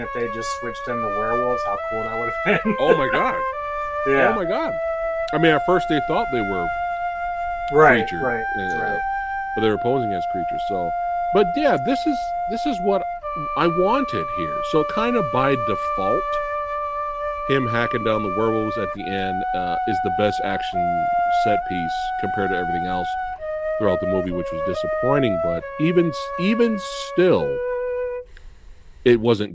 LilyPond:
\new Staff \with { instrumentName = "flute" } { \time 4/4 \tempo 4 = 68 cis''4 d''4 e''4 c''4 | d''4 e''4 f''2~ | f''4 g''2 f''4~ | f''2. d''4~ |
d''1~ | d''4. fis''2 f''8~ | f''8 fis''2 dis''4 cis''8 | dis''8 e''8 cis''2 b'4 | }